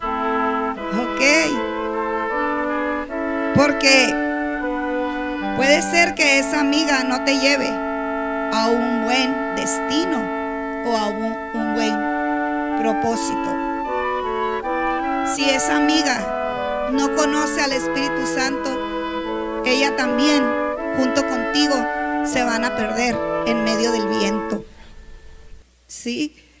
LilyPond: <<
  \new Staff \with { instrumentName = "flute" } { \time 4/4 \tempo 4 = 78 a'4 e''4 c''4 d''4 | e''4 fis''2 g''4 | e''1~ | e''2. fis''4~ |
fis''8 g''8 a''4~ a''16 b''8. g''4 | fis''4 e''8 d''8 cis''4 b'4~ | b'4 cis''4 d''4 e''4 | fis''4 e''4 d''4 cis''4 | }
  \new Staff \with { instrumentName = "oboe" } { \time 4/4 e'4 b'4. a'4 gis'8 | a'2 b'2 | a'1~ | a'1~ |
a'2 d''8 cis''8 d''8 e''8 | a'4 b'4 a'4 gis'4 | b'4. a'8 gis'4 a'4~ | a'4 b'4 a'8 gis'8 a'4 | }
  \new Staff \with { instrumentName = "clarinet" } { \time 4/4 c'4 e'2 d'4 | e'4 d'2. | cis'1~ | cis'2. d'4~ |
d'4 e'4 fis'4 e'4 | d'8 cis'8 b4 cis'8 d'8 e'4~ | e'2 d'4 e'4 | d'4. b8 e'2 | }
  \new Staff \with { instrumentName = "bassoon" } { \time 4/4 a4 gis4 a4 b4 | cis'4 d'4 b4 g4 | a1~ | a2. d'4~ |
d'4 cis'4 b8 a8 b8 cis'8 | d'4 gis4 a4 e4 | gis4 a4 b4 cis'4 | d'4 gis4 e4 a4 | }
>>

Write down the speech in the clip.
Ok. Porque puede ser que esa amiga no te lleve a un buen destino o a un, buen propósito. Si esa amiga no conoce al Espíritu Santo, ella también, junto contigo, se van a perder en medio del viento. ¿Sí?